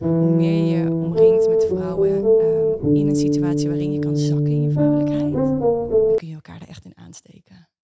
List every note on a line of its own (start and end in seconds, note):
0.01 1.13 E3
1.14 1.69 A3
1.69 1.95 F#3
1.95 2.23 G3
2.23 2.79 A3
2.82 4.76 D3
4.76 5.32 D4
5.34 5.60 C4
5.60 5.89 A#3
5.90 6.18 A3